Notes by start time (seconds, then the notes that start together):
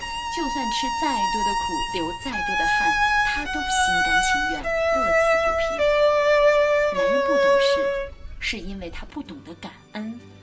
0.00 A#5
2.32 G#5
3.45 F#5
4.64 E5
5.78 D5
6.93 C#5